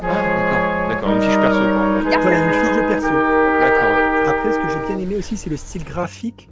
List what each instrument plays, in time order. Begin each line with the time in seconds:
0.00 bassoon F3, clarinet G#3, oboe G#4, flute C#5
1.02 bassoon G3, clarinet D#4, oboe A#4, flute D#5
1.52 flute C#5
2.02 bassoon G#3, oboe G#4, flute B4
3.01 bassoon D#3, oboe G4, flute A#4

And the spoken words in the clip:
Ah, d'accord. D'accord. Une fiche perso, quoi, en gros. de- Voilà, une fiche de perso. D'accord, ok. Après, ce que j'ai bien aimé aussi, c'est le style graphique.